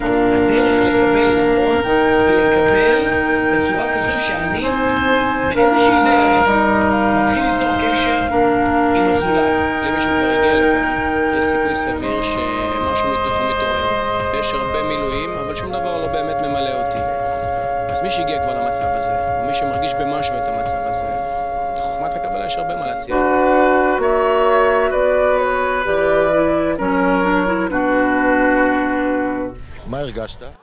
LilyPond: <<
  \new Staff \with { instrumentName = "flute" } { \time 4/4 \tempo 4 = 65 f''2 g''2~ | g''4 gis''4 f''4 dis''8 f''8~ | f''2 g''2~ | g''4 dis''2.~ |
dis''4 f''2.~ | f''1~ | f''4 fis''4 e''4 d''8 cis''8 | d''4 cis''4 b'2 | }
  \new Staff \with { instrumentName = "oboe" } { \time 4/4 ais'1~ | ais'4 c''4 ais'2 | c''4 ais'2.~ | ais'4 c''2.~ |
c''4 cis''2.~ | cis''1~ | cis''4 b'4 cis''4 b'4~ | b'4 ais'4 fis'2 | }
  \new Staff \with { instrumentName = "clarinet" } { \time 4/4 d'2 dis'2~ | dis'2 d'4 dis'4~ | dis'4 d'4 dis'2~ | dis'2 gis'2~ |
gis'1~ | gis'1~ | gis'4 fis'2. | g'8 e'8 cis'8 d'16 e'16 d'2 | }
  \new Staff \with { instrumentName = "bassoon" } { \time 4/4 ais,4 ais4 dis2 | dis'4 c'4 ais8 gis8 g4 | gis4 ais4 dis2~ | dis4 gis2.~ |
gis4 cis'2.~ | cis'1~ | cis'4 d'4 ais4 b4 | e4 fis4 b,2 | }
>>